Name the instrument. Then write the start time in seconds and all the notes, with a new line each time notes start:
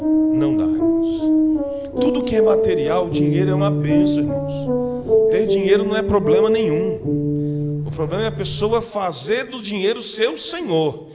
tuba
0.00 D#4
0.79 E4
1.18 D#4
1.54 C#4
1.95 B3
2.32 A3
3.11 D3
3.87 D4
4.27 C#4
4.66 B3
5.07 A3
5.45 G3
6.22 A3
7.03 D3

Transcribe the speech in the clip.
não dá, irmãos. Tudo que é material, dinheiro é uma benção, irmãos. Ter dinheiro não é problema nenhum. O problema é a pessoa fazer do dinheiro seu senhor.